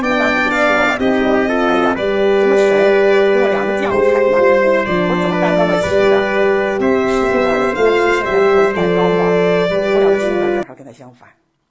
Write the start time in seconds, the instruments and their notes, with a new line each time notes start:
0.00 tuba B3, horn D4, trumpet D5, violin G5
0.50 violin F5
0.99 tuba C4, horn D#4, trumpet G4, violin D#5
1.47 horn F4, trumpet A4
1.94 tuba G3, horn G4, trumpet B4, violin D5
3.90 tuba G#3, violin C5, trumpet C5
4.36 tuba G3, horn F4
4.62 horn E4
4.85 tuba F3, horn D4, violin D5
5.32 trumpet B4
5.58 trumpet A4
5.82 tuba G3, horn G4, trumpet B4
6.79 tuba C4, trumpet C5, violin E5
7.31 tuba B3
7.74 tuba A3, horn F4, violin F5
8.23 tuba G3, horn G4, violin E5
8.74 tuba F3, horn A4, violin D5
9.69 tuba G3, horn G4, trumpet B4
10.21 horn F4